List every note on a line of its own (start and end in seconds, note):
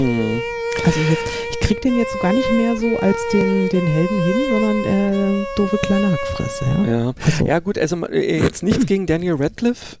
0.00 1.85 A#4
1.87 2.79 C5
2.80 3.72 A#4
3.72 5.10 C5
5.12 6.96 C#5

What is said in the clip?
Mhm. Also jetzt, ich krieg den jetzt so gar nicht mehr so als den, den Helden hin, sondern äh, doofe kleine Hackfresse. Ja, ja. Also. ja gut, also äh, jetzt nichts gegen Daniel Radcliffe.